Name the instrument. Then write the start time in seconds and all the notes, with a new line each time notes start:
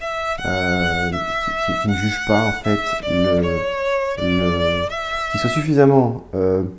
violin
0.00 E5
0.37 F#5
1.12 E5
1.87 F#5
2.63 E5
3.02 D5
3.43 C#5
4.17 D5
4.89 E5